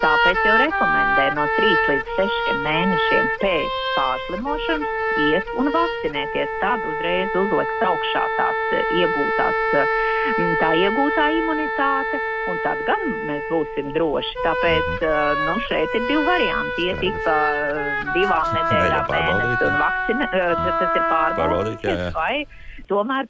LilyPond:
\new Staff \with { instrumentName = "oboe" } { \time 4/4 \tempo 4 = 88 ais'8 a'8 g'4 a'4 ais'4 | a'4 c''4. ais'8 a'4 | ais'4 a'2.~ | a'1~ |
a'1~ | a'4 b'4 cis''4 b'4~ | b'4 a'4 gis'8 fis'8 e'4 | fis'2 e'2 | }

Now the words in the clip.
Tāpēc jau rekomendē no 3 līdz 6 mēnešiem pēc pārslimošanas iet un vakcinēties. Tad uzreiz uzliks augšā tās iegūtās, tā iegūtā imunitāte un tad gan mēs būsim droši. Tāpēc mm -hmm. nu, šeit ir divi varianti. Iet ik pa divām nedēļām mēnesi un vakcinē, mm. tas ir pārbaudīts, vai tomēr